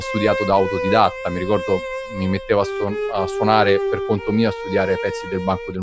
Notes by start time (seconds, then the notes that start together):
0.00 C5
0.54 B4
1.02 C5
2.61 G4
2.88 G#4
3.15 G4
4.17 A#4